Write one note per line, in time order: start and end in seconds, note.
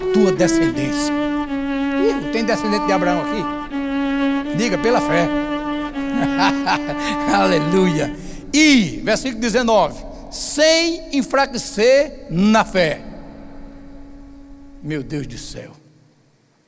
0.00 0.37 F#4
0.37 0.73 E4
0.73 1.47 D4
1.47 2.21 C#4
2.21 3.69 D4
3.70 4.44 C#4
4.44 5.93 D4
5.93 6.67 C#4
6.70 8.15 D4
8.15 15.56 C#4